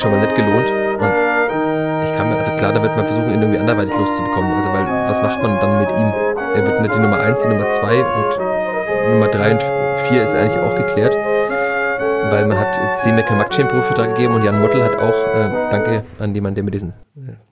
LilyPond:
<<
  \new Staff \with { instrumentName = "trumpet" } { \time 4/4 \tempo 4 = 120 dis''2 f''4 g''4~ | g''2.~ g''8. ais''16~ | ais''4.~ ais''16 gis''2~ gis''16~ | gis''8. fis''4 f''4 dis''4 cis''16~ |
cis''8. dis''2 f''4~ f''16~ | f''2 dis''4 f''4 | fis''4 a''4 gis''4 fis''4 | cis''4 e''4 fis''2 | }
  \new Staff \with { instrumentName = "horn" } { \time 4/4 g'8 gis'8 ais'2.~ | ais'1~ | ais'4.~ ais'16 dis''4 cis''4~ cis''16~ | cis''16 c''8 ais'4 gis'8 cis''4 c''8 cis''16~ |
cis''4~ cis''16 c''16 ais'16 c''4 cis''4~ cis''16~ | cis''2~ cis''8 c''8 cis''4~ | cis''2~ cis''8 b'8 a'4~ | a'4 b'4 cis''4 b'8 a'8 | }
  \new Staff \with { instrumentName = "trombone" } { \time 4/4 dis'2 d'4 dis'4~ | dis'2.~ dis'8. f'16~ | f'8. fis'2 f'4 dis'16~ | dis'8. cis'8 dis'8 f'16 fis'16 gis'4 fis'8 f'16~ |
f'8. dis'4 gis'2~ gis'16~ | gis'1 | cis'4 fis'4. f'8 fis'4~ | fis'4 e'2 dis'4 | }
  \new Staff \with { instrumentName = "tuba" } { \time 4/4 c'4 g4 ais4 dis4~ | dis2 dis'4.~ dis'16 d'16~ | d'8. dis'8 cis'8 c'4 cis'4 fis16~ | fis16 gis8 ais8 c'8 cis'4 gis4 ais16~ |
ais16 gis8 fis4 gis4 cis4~ cis16~ | cis8 dis8 f8 fis8 gis4 cis'4 | a8 gis8 fis4 cis'4 fis4~ | fis4 gis4 a4 b4 | }
>>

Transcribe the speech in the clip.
schon mal nicht gelohnt. Und ich kann mir, also klar, da wird man versuchen, ihn irgendwie anderweitig loszubekommen. Also, weil, was macht man dann mit ihm? Er wird nicht die Nummer eins, die Nummer zwei und Nummer drei und vier ist eigentlich auch geklärt weil man hat Seemecker Makci einen Profivertrag gegeben und Jan Mottl hat auch, äh, danke an jemanden, der mir diesen äh,